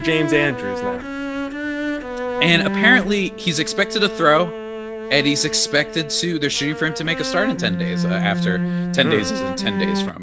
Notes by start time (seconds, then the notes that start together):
0.00 E4
0.49 B3
1.01 C#4
1.51 D4
2.01 B3
2.51 G3
3.05 A3
6.53 A#3
7.07 C4
7.55 F3
9.08 C4
9.57 G3